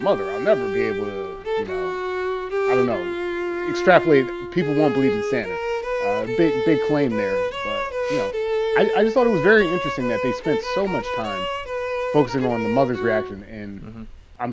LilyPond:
\new Staff \with { instrumentName = "violin" } { \time 4/4 \tempo 4 = 144 g'2.~ g'8 a'8 | fis'2 g'4 f'4~ | f'2. gis'4~ | gis'4 ais'4 b'4 a'4~ |
a'4 b'4 cis''4 b'4 | a'2 b'4 cis''4 | b'4 a'8 b'8 ais'8 b'8 cis''4 | b'4. ais'16 gis'16 ais'4 fis'4 | }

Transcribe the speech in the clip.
mother, I'll never be able to, you know, I don't know, extrapolate. People won't believe in Santa. Uh, big big claim there, but you know, I, I just thought it was very interesting that they spent so much time focusing on the mother's reaction, and Mhm. I'm